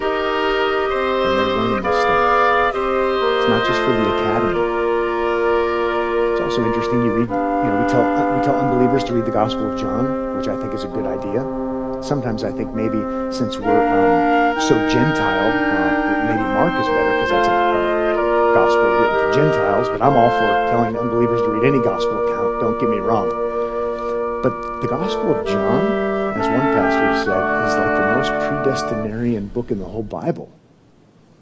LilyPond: <<
  \new Staff \with { instrumentName = "flute" } { \time 4/4 \tempo 4 = 66 dis''2 f''4 dis''4~ | dis''4 d''2. | f''2 dis''2~ | dis''2. f''4 |
g''2. f''8 dis''8 | d''4 dis''4 f''4 d''4~ | d''1 | e''2 d''2 | }
  \new Staff \with { instrumentName = "oboe" } { \time 4/4 ais'4 c''4 d''4 c''4~ | c''4 ais'2. | g'1~ | g'2. ais'4~ |
ais'2 c''2 | ais'2 c''4 ais'4~ | ais'1~ | ais'4 a'8 g'8 fis'2 | }
  \new Staff \with { instrumentName = "clarinet" } { \time 4/4 g'2 gis'4 g'4 | f'1 | d'2 c'2~ | c'2. d'4 |
dis'2. f'4~ | f'4 g'4 f'2~ | f'1 | g'4 cis'4 a2 | }
  \new Staff \with { instrumentName = "bassoon" } { \time 4/4 dis'4 c'4 b4 c'8 ais8 | a4 ais2. | b2 c'2 | c2 c'4 ais4 |
dis'4 d'4 c'8 ais8 a4 | ais4 dis4 a4 ais4~ | ais2.~ ais8 a8 | g4 a4 d2 | }
>>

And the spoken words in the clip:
and they're learning this stuff. It's not just for the academy. It's also interesting. You read, you know, we tell, we tell unbelievers to read the Gospel of John, which I think is a good idea. Sometimes I think maybe since we're um, so Gentile, uh, maybe Mark is better because that's a, a gospel written to Gentiles, but I'm all for telling unbelievers to read any gospel account. Don't get me wrong. But the Gospel of John, as one pastor said, is like the most predestinarian book in the whole Bible.